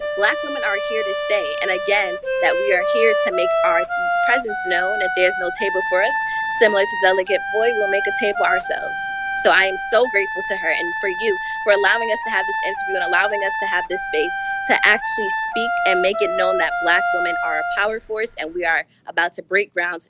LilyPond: \new Staff \with { instrumentName = "clarinet" } { \time 4/4 \tempo 4 = 108 d''1 | c''4 d''4 e''4 f''4 | fis''2 a''2 | ais''4 g''2 f''8 g''8~ |
g''2 a''2~ | a''4 ais''4 a''4 g''4 | a''4 g''2 a''4 | f''4 e''4 f''2 | }